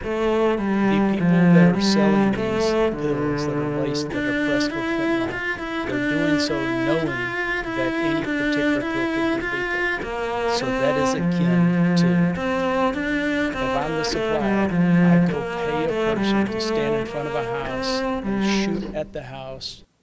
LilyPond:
\new Staff \with { instrumentName = "cello" } { \time 4/4 \tempo 4 = 102 a4 g4 f4 g4 | a4 d2 d'4 | e'4 f'8 e'8 d'4 e'4 | f'4 e'4 d'4 e'4 |
f'4 ais4 c'4 f4~ | f4 c'4 d'4 c'8 ais8 | a8 g8 f4 ais4 a8 g8 | a4 ais4 c'4 g4 | }